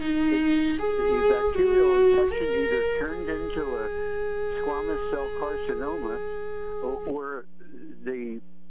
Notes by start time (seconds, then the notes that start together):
0.00 D#4
0.78 G#4
1.55 F#4
2.31 A#4
3.07 G#4